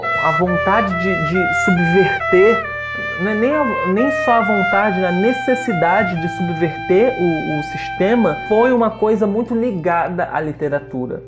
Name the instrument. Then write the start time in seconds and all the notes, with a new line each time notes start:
trumpet
0.02 E5
0.46 D5
0.89 E5
1.33 F5
1.76 G5
2.19 E5
2.62 D5
3.50 C5
3.96 D#5
4.40 F5
4.83 G5
5.69 F5
6.15 G5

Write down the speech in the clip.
a vontade de, de subverter não é nem, a, nem só a vontade, a necessidade de subverter o, o, sistema foi uma coisa muito ligada à literatura.